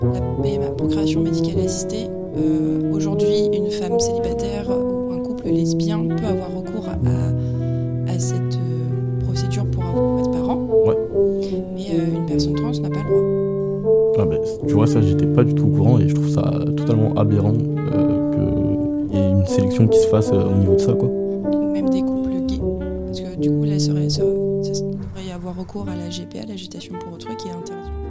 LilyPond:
\new Staff \with { instrumentName = "tuba" } { \time 4/4 \tempo 4 = 77 b,8 cis8 dis8 e8 fis4 dis4 | gis4 ais4 b4 e4 | fis4 b,2.~ | b,8. b4 a8 g8 fis8 e8 d16~ |
d8. g4 a4 d4~ d16~ | d2. d'4~ | d'8 cis'8 b8 a8 b8 g4 d'8 | c'4 fis4 d4 g4 | }